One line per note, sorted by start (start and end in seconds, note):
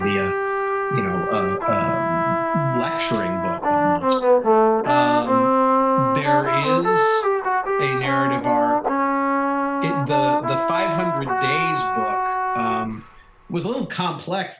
0.00 1.60 G4
1.60 3.62 E4
3.64 4.01 D4
4.01 4.20 C4
4.20 4.40 B3
4.44 4.84 A3
4.84 5.25 D4
5.25 6.24 C4
6.24 6.44 D4
6.44 6.63 E4
6.63 6.83 C4
6.84 7.22 A4
7.22 7.43 G4
7.44 7.64 F#4
7.65 8.04 G4
8.04 8.42 C#4
8.42 8.82 D4
8.87 10.08 C#4
10.08 10.43 D4
10.43 11.23 E4
11.28 12.89 F#4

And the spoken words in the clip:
be a you know a, a lecturing book almost. Um, there is a narrative arc. It, the the 500 Days book um, was a little complex